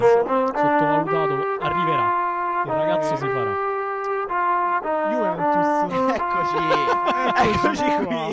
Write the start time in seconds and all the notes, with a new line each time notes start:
0.00 A#3
0.27 C4
0.55 D4
1.06 G4
1.61 F4
2.68 D#4
3.20 G4
4.29 F4
4.83 D#4
5.37 D4
5.89 C4
6.18 F4
7.76 D4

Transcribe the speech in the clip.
Urso. Sottovalutato, arriverà. Il ragazzo Eh, si farà. Juventus. Eccoci, Eccoci eccoci qua.